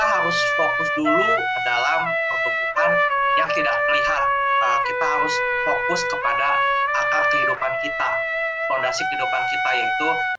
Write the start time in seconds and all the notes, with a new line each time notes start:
0.00 D5
1.04 E5
1.37 F#5
2.05 E5
2.75 D5
3.09 C#5
3.47 D5
4.15 C#5
4.84 B4
6.21 C#5
6.87 D5
7.60 E5
8.98 F#5